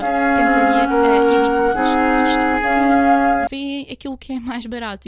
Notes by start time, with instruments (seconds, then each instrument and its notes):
0.00 bassoon C#4, clarinet C#4, oboe G#4, flute F5
0.43 bassoon C4
0.85 bassoon A#3, oboe A#4, flute F#5
1.74 bassoon C4, clarinet D#4, oboe G#4
2.61 clarinet C#4, bassoon C#4, flute F5